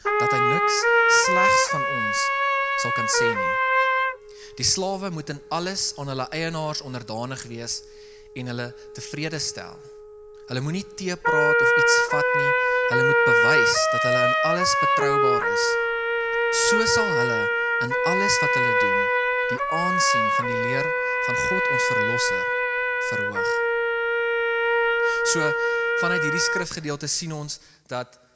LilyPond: \new Staff \with { instrumentName = "trumpet" } { \time 4/4 \tempo 4 = 72 gis'4 ais'8 c''8 cis''4.~ cis''16 ais'16 | c''4 gis'2.~ | gis'1~ | gis'4. ais'4 b'4 ais'8~ |
ais'8 dis''4 cis''8 gis'8 ais'4.~ | ais'4. b'2 cis''8~ | cis''8 b'2.~ b'8 | ais'1 | }